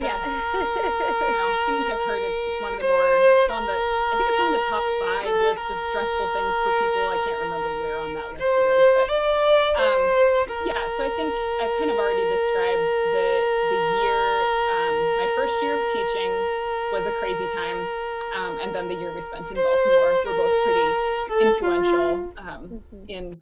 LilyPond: \new Staff \with { instrumentName = "violin" } { \time 4/4 \tempo 4 = 86 ais'1 | c''4 ais'2~ ais'8 a'8 | ais'1 | c''4 d''4 c''4 ais'4~ |
ais'1~ | ais'1~ | ais'1 | c''4 ais'4. a'8 f'4 | }